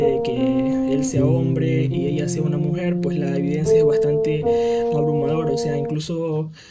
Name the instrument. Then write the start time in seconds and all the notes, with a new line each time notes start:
tuba
0.00 A#3
0.36 C4
1.15 C3
1.90 F3
3.64 A3
4.42 A#3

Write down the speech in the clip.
de que él sea hombre y ella sea una mujer, pues la evidencia es bastante abrumadora. O sea, incluso